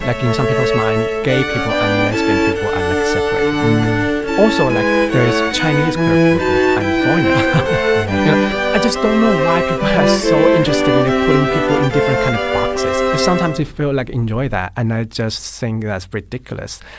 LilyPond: <<
  \new Staff \with { instrumentName = "violin" } { \time 4/4 \tempo 4 = 141 e''2. fis''4 | g''4 a''4 fis''2~ | fis''2 a''4 gis''4 | fis''2 gis''4 a''4 |
g''2 fis''4 g''4~ | g''4 e''2 d''4 | c''4 d''4 e''4. f''16 g''16 | f''2 e''2 | }
  \new Staff \with { instrumentName = "violin" } { \time 4/4 cis''2. d''4~ | d''4 a'2.~ | a'2. b'4 | cis''4 b'2.~ |
b'4 c''2 b'4 | d''4 c''2 b'4 | a'4 g'2. | c''4 d''4 c''2 | }
  \new Staff \with { instrumentName = "viola" } { \time 4/4 a'1 | d'4 e'4 d'2~ | d'2 e'2~ | e'4 dis'4 e'4 fis'4 |
e'4.~ e'16 g'16 a'4 d'4 | g'2.~ g'8 f'8 | e'4 d'4 c'4 d'4 | a'4 g'2. | }
  \new Staff \with { instrumentName = "cello" } { \time 4/4 a2. d'8 cis'8 | b4 cis'4 d'2 | d4 d'4 cis'4 gis4 | a4 b4 e4 dis'4 |
e'8 d'8 c'8 b8 a4 g4 | b4 c'2 g4 | a4 b4 c'4 b4 | a4 b4 c'2 | }
>>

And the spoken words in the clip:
Like in some people's mind, gay people and lesbian people are like separated. Also, like there is Chinese queer people group and foreigner. Yeah. you know, I just don't know why people are so interested in like, putting people in different kind of boxes. Sometimes I feel like enjoy that, and I just think that's ridiculous.